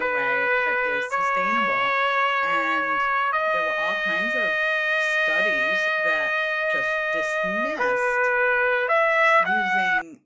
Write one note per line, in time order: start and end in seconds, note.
0.00 1.10 B4
1.10 3.32 C#5
3.32 7.77 D#5
7.78 8.88 B4
8.88 9.44 E5
9.44 10.00 F#5